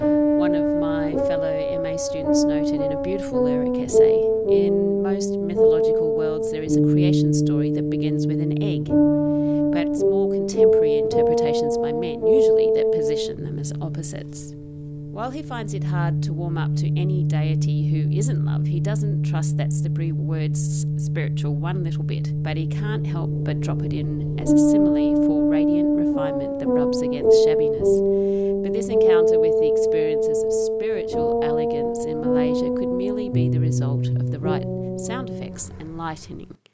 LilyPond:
\new Staff \with { instrumentName = "tuba" } { \time 4/4 \tempo 4 = 54 d'4 cis'4 d'8 cis'8 b8 a8 | g4 a4 d2 | d'4 g8 a8 ais4 a4 | d1~ |
d1~ | d2 d'4. cis'8 | b8 a8 g4 a2 | ais4 b4 b,4 fis4 | }